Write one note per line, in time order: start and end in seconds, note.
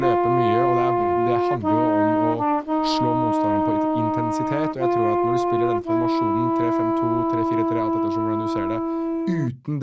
0.00 1.57 F4
1.61 2.35 D#4
2.35 2.62 D4
2.63 4.74 D#4
4.75 5.80 F4
5.81 9.48 E4